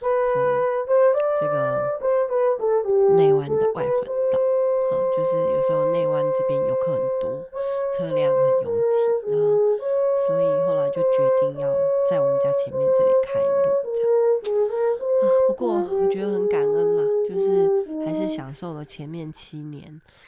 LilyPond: \new Staff \with { instrumentName = "horn" } { \time 4/4 \tempo 4 = 104 b'4. c''8 d''4. c''8 | b'8 a'8 g'4 a'8 b'8 c''4~ | c''1~ | c''4 cis''4 c''4 ais'4 |
gis'4 cis''2 c''4 | cis''2 c''4 cis''4 | ais'4 gis'8 ais'8 c''4 f'8 g'8 | gis'2 g'4 dis'4 | }